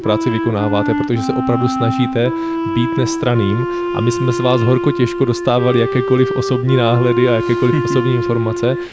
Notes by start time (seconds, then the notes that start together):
0.00 E4
0.54 D4
1.11 C4
2.20 E4
3.30 F4
5.55 G4
6.65 F4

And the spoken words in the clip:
práci vykonáváte, protože se opravdu snažíte být nestraným a my jsme s vás horko těžko dostávali jakékoliv osobní náhledy a jakékoliv osobní informace,